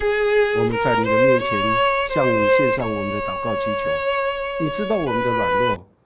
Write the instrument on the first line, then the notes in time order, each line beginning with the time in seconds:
violin
0.00 G#4
0.71 A#4
1.04 C5
1.39 C#5
2.09 C5
2.80 C#5
5.06 B4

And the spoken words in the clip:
我们在你的面前。向你献上我们的祷告祈求，你知道我们的软弱，